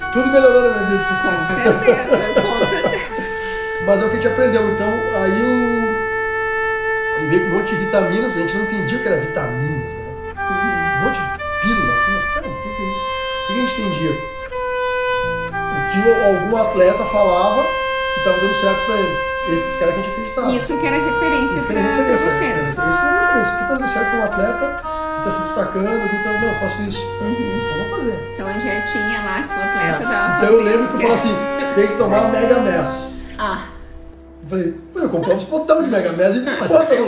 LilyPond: \new Staff \with { instrumentName = "oboe" } { \time 4/4 \tempo 4 = 58 fis'2 b'4 a'4~ | a'1~ | a'2 g'4 d''4 | c''2 b'4 g'4 |
c''1 | ais'4 a'4 f'4 g'8 f'8 | dis'4 gis'4 ais'4. gis'8~ | gis'8 g'8 f'8 dis'8 cis'4 c'4 | }